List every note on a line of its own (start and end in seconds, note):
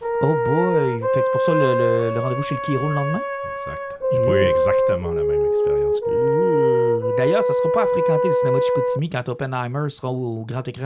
0.01 1.01 A#4
1.01 1.99 C5
1.99 3.99 C#5
4.00 5.00 C5
5.01 6.01 G#4
6.01 7.01 A#4
7.01 8.99 B4